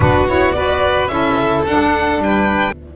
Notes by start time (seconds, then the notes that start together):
0.00 B3 D4 F#4 B4
0.27 E4 C#5
0.51 F#4 B4 D5
1.07 C#4 E4 A4 E5
1.66 D4 F#5
2.17 G3 G5
2.24 B4